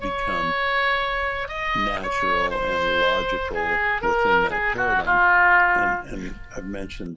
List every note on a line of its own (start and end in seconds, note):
0.00 1.48 C#5
1.48 1.98 D#5
2.02 2.50 C#5
2.50 3.51 C5
3.54 4.01 G#4
4.01 4.50 A#4
4.50 4.75 G#4
4.77 5.02 F#4
5.05 6.06 F4